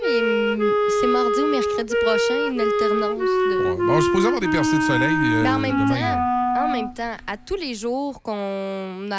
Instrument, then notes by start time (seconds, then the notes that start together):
clarinet
0.00 A#4
0.57 G#4
1.89 A#4
2.55 G#4
3.16 F#4
3.75 F4
4.40 D#4
5.65 C#4
5.98 B3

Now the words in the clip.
Et c'est mardi ou mercredi prochain, une alternance de. ouais. Bon, on est supposé avoir des percées de soleil. euh, Mais en même demain, temps, en même temps, à tous les jours qu'on a